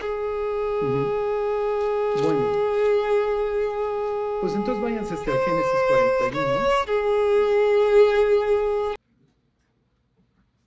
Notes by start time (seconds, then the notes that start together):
0.00 G#4
5.26 C5
6.33 C#5
6.86 G#4